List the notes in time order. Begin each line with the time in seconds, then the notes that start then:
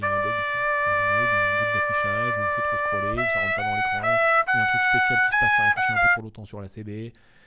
0.02 D5
3.16 E5
3.58 F#5
4.02 E5
4.46 F#5
5.31 G#5
5.76 F#5
5.95 F5